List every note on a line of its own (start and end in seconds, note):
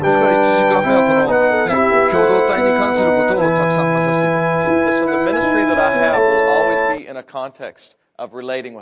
0.00 0.84 G3
0.00 0.83 D4
0.00 0.87 B4
0.00 1.29 G5
0.83 1.26 C4
0.83 1.25 E4
0.83 1.29 C5
1.26 1.69 B3
1.26 1.68 D#4
1.26 1.50 B4
1.26 1.68 F#5
1.50 1.71 A4
1.68 1.90 C4
1.68 2.96 E4
1.68 2.13 G4
1.68 2.10 E5
1.91 2.12 B3
2.12 2.54 A3
2.12 2.55 C5
2.12 3.39 F#5
2.55 3.37 B3
2.55 5.72 B4
2.96 3.37 D#4
3.37 4.64 E3
3.37 6.96 E4
3.37 5.06 G#5
4.67 5.41 E4
5.06 5.28 F#5
5.31 6.12 G#5
5.42 5.72 D#4
5.72 5.93 C#4
5.72 6.98 C#5
5.93 6.14 B3
6.12 6.98 A3
6.12 6.96 A5